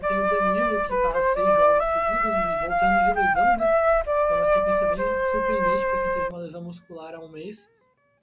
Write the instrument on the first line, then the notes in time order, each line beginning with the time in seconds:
flute
0.01 D5
0.89 B4
1.13 C5
1.35 D5
1.79 E5
2.68 F5
3.15 G5
3.35 F5
3.58 E5
4.06 D5
4.97 C5